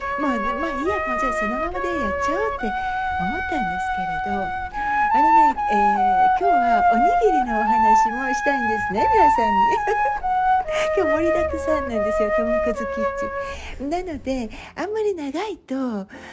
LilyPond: \new Staff \with { instrumentName = "flute" } { \time 4/4 \tempo 4 = 141 cis''2 dis''2 | cis''2 fis''2~ | fis''2. gis''4 | a''4 gis''4 fis''4 f''4~ |
f''4 fis''8 gis''8 a''4 gis''4~ | gis''4 a''4 ais''4 gis''4 | fis''4 dis''2 cis''4 | dis''2 cis''2 | }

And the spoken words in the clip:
もうまあいいやもうじゃあそのままでやっちゃおうって思ったんですけれどあのね、えー、今日はおにぎりのお話もしたいんですね皆さんに。今日盛りだくさんなんですよ、ともこずキッチン。なので、あんまり長いと、